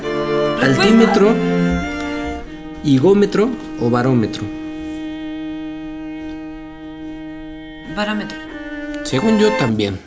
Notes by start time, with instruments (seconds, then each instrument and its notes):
0.00 cello D3, viola A3, violin F4 D5
0.61 cello G3, viola A#3, violin G4 E5
1.20 cello F3, viola C4, violin A4 F5
1.80 cello A#3, viola D4, violin A#4
2.44 cello D#3, viola D#4, violin G5
7.87 cello D#4
8.52 cello D4
9.10 cello C4, violin C5 A5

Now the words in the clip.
Respuesta. Altímetro, higómetro o barómetro. Barómetro. Según yo también.